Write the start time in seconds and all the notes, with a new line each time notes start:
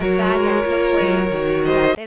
0.00 F#3 F#4 A#4 C#5
0.31 G#3
0.63 A#3 F4
1.00 F#3
1.30 D#3 F#4
1.65 C5 D#5